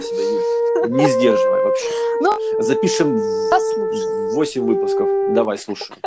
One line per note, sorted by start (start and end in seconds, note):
0.00 0.90 A#4
0.90 1.81 C5
1.81 2.26 A#4
2.27 4.55 A4
4.55 5.45 G4